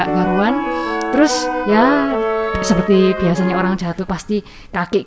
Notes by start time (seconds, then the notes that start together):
0.00 D4 F#4 A4 F#5
0.24 B4
0.42 C#4 E4 C#5 G#5
0.63 B3
0.83 A3 F#5
1.25 B3 D#4 B4
1.66 E3 G#4 E5
2.07 A3 A4 C#5
2.49 F#3 D#5
2.91 G#3 G#4 C5
3.12 F#4
3.33 C#3 F4 G#4 C#5